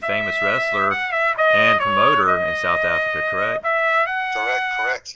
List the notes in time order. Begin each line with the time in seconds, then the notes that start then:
0.01 E5
0.90 F#5
1.12 E5
1.37 D#5
1.79 C#5
2.27 D#5
3.63 E5
4.06 F#5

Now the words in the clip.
famous wrestler and promoter in South Africa, correct? Correct, correct.